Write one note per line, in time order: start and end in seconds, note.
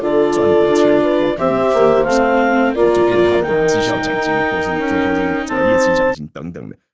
0.00 0.67 D3
0.00 1.36 F4
0.00 1.02 A4
0.00 1.38 D5
0.67 1.35 D4
1.02 1.36 B4
1.38 1.72 C4
1.38 2.06 G4
1.38 2.73 C5
1.38 2.04 E5
1.73 2.05 A#3
2.04 2.73 A3
2.04 2.75 C4
2.04 2.72 F5
2.73 3.44 A#3
2.73 3.42 F4
2.73 5.46 A#4
2.73 3.42 D5
3.42 4.12 D#3
3.42 6.15 D#4
3.42 5.47 G5
4.12 4.78 D#4
4.78 5.46 C#4
5.47 6.15 C4
5.47 6.15 C5
5.47 6.15 A5